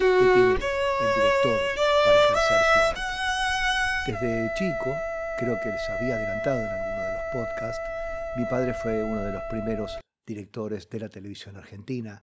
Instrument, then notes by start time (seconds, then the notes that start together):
violin
0.00 F#4
0.60 C#5
1.76 D5
2.34 E5
2.95 F#5
4.12 E5